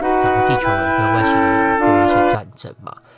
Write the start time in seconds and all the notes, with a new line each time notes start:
0.00 D#4 F#4 B4 F#5
0.61 E4 G5
1.18 C#4 A4
1.78 D4 F4 F5
2.08 B4